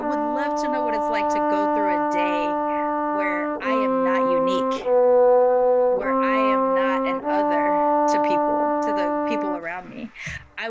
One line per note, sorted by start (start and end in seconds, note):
0.00 3.60 D4
3.60 4.80 C4
4.81 6.01 B3
6.02 7.22 C4
7.22 9.62 D4